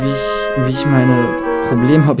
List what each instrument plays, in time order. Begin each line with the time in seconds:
0.00 bassoon G#3, clarinet G#4, oboe C5, flute D#5
0.70 bassoon C#4, clarinet E4, oboe G#4, flute C#5
1.04 bassoon B3
1.41 bassoon A#3, oboe G4
1.76 bassoon G#3, oboe G#4